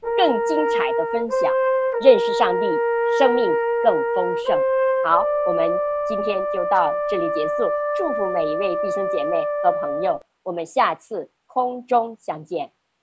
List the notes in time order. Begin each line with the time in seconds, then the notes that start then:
0.03 A#4
1.29 C5
1.93 A#4
4.45 C5
5.11 D5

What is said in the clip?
更精彩的分享，认识上帝，生命更丰盛。好，我们今天就到这里结束，祝福每一位弟兄姐妹和朋友，我们下次空中相见，